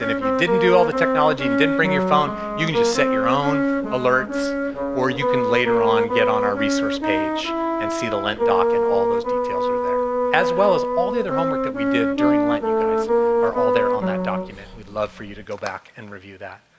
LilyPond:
\new Staff \with { instrumentName = "bassoon" } { \time 4/4 \tempo 4 = 133 cis'8 c'8 ais4 c'4 cis'4 | fis4 gis4 ais8 c'4 cis'8~ | cis'8 gis4 cis'4 cis4 b8~ | b8 ais4 b4 cis'4 dis'8~ |
dis'8 e'2 ais4.~ | ais8 b2.~ b8~ | b4 c'4 cis'4 d'4 | a4 ais4 b4 fis4 | }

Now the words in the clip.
And if you didn't do all the technology and didn't bring your phone, you can just set your own alerts, or you can later on get on our resource page and see the Lent doc, and all those details are there. As well as all the other homework that we did during Lent, you guys are all there on that document. We'd love for you to go back and review that.